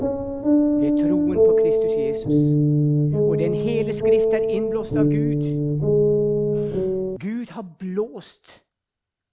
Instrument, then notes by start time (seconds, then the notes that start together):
tuba
0.00 C#4
0.43 D4
1.34 A3
2.25 D3
3.12 G#3
4.00 A3
4.91 D3
5.81 G#3
6.73 F#3